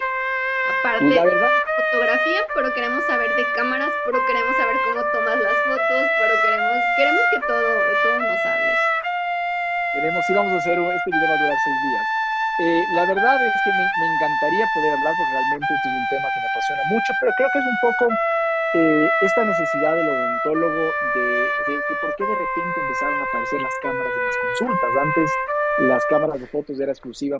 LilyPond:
\new Staff \with { instrumentName = "trumpet" } { \time 4/4 \tempo 4 = 73 c''4. d''8 dis''4 d''4~ | d''4 c''4 d''4 e''4 | f''4 d''4 e''4 f''4~ | f''4. g''8 a''2 |
g''4 a''2 g''4~ | g''4 fis''4 e''2~ | e''4 d''2 c''4~ | c''4 b'4 c''4 d''4 | }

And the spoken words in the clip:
Aparte pues la verdad, de fotografía, pero queremos saber de cámaras, pero queremos saber cómo tomas las fotos, pero queremos, queremos que todo, de todo nos hables. Queremos, sí vamos a hacer, este video va a durar seis días. Eh, la verdad es que me, me, encantaría poder hablar porque realmente esto es un tema que me apasiona mucho, pero creo que es un poco eh, esta necesidad del odontólogo de, de, que por qué de repente empezaron a aparecer las cámaras en las consultas. Antes las cámaras de fotos era exclusiva